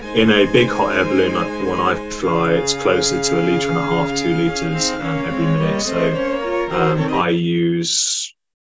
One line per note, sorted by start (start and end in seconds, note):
0.00 2.22 G#3
0.00 2.24 D#4
0.00 2.22 C5
0.00 2.22 G#5
2.22 4.45 C#3
2.22 4.74 C#4
2.22 5.00 G#4
2.22 5.56 F5
4.48 4.72 C#4
4.72 5.00 C4
4.72 5.01 D#4
5.01 5.30 A#3
5.01 5.28 C#4
5.01 5.85 C#5
5.28 5.58 G#3
5.28 5.56 C4
5.56 5.84 G3
5.56 5.84 A#3
5.56 6.13 D#5
5.84 6.11 A3
5.84 6.13 C4
5.84 6.39 C5
6.11 6.67 A#3
6.11 6.42 C#4
6.11 6.69 C#5
6.39 6.70 F4
6.39 6.95 A#4
6.67 7.21 D#3
6.67 6.96 F#4
6.67 6.97 C5
6.96 7.21 C4
6.96 7.10 A4
6.96 7.08 C#5
7.08 7.21 G4
7.08 7.21 D#5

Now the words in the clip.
In a big hot air balloon like the one I fly, it's closer to a liter and a half, two liters um, every minute. So um, I use